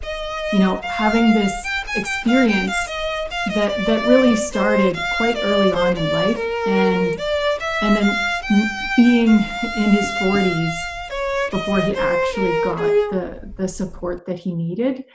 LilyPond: \new Staff \with { instrumentName = "violin" } { \time 4/4 \tempo 4 = 146 dis''2 f''2 | g''8 gis''8 g''8 f''8 g''8 f''8 dis''4 | f''8 dis''8 d''2 c''4 | f''4 d''4 c''8 d''4 ais'8~ |
ais'4. d''4 e''4 f''8~ | f''8 g''2 f''4.~ | f''2. cis''4 | dis''4 c''4 ais'4 gis'4 | }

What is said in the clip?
you know having this experience that that really started quite early on in life and and then being in his 40s before he actually got the the support that he needed.